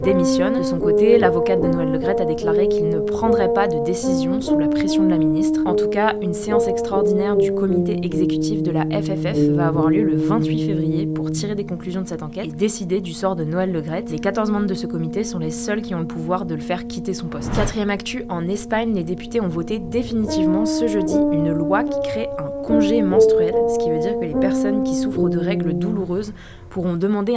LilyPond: \new Staff \with { instrumentName = "tuba" } { \time 4/4 \tempo 4 = 74 c'4 gis8 ais8 c'8 ais8 gis4 | ais4 c'8 d'8 dis'4 gis4 | ais8 gis8 g8 f8 dis4. d8 | dis2 ais2~ |
ais1~ | ais1~ | ais4 dis'4 d'4 cis'4 | d'8 a8 ais4 c'4 f4 | }